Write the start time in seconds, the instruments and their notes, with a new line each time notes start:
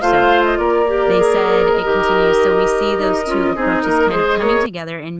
0.00 bassoon A3, clarinet F4, oboe C5, flute F5
0.44 flute D#5
0.57 bassoon A#3, oboe A#4, flute D5
0.87 clarinet G4
1.15 clarinet G#4
1.70 flute D#5
1.83 bassoon D#3, clarinet G4
2.98 bassoon D#4
3.26 bassoon C#4, clarinet F4
3.55 bassoon C4, clarinet D#4, oboe G#4
3.82 bassoon A#3, oboe A#4
4.09 bassoon G#3, clarinet G#4, oboe C5
4.39 bassoon A#3, oboe C#5